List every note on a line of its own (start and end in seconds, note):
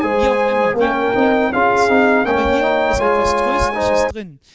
0.00 0.73 G#3
0.00 0.77 G#4
0.00 0.76 C5
0.00 0.74 G#5
0.73 1.10 A#3
0.73 1.15 C#4
0.73 1.51 A#4
0.79 1.52 G5
1.15 1.52 C4
1.15 1.52 D#4
1.52 1.89 C#4
1.52 1.89 F4
1.52 2.26 G#4
1.52 2.25 F5
1.89 2.24 C4
1.89 2.25 D#4
2.24 2.98 A#3
2.24 2.61 C#4
2.24 3.74 C#5
2.24 2.99 G5
2.61 2.98 D#4
2.98 4.09 G#3
2.98 3.73 F4
2.98 4.10 G#5
3.73 4.10 D#4
3.73 4.11 C5